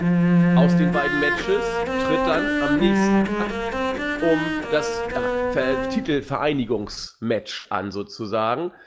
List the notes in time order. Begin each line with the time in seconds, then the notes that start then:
0.00 F3
0.93 F4
1.40 A#3
1.86 C4
2.35 D4
2.79 G3
3.27 G#3
3.49 A#3
3.72 C4
3.97 D4
4.19 D#4
4.63 A#3
5.10 B3
5.58 C4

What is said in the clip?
aus den beiden Matches tritt dann am nächsten Tag um das ja, Titelvereinigungsmatch an, sozusagen.